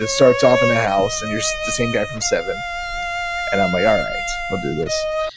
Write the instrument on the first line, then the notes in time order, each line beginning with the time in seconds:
violin
0.00 C#5
0.87 D#5
2.21 F5
4.86 D#5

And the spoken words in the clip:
It starts off in a house, and you're the same guy from Seven. And I'm like, all right, I'll do this.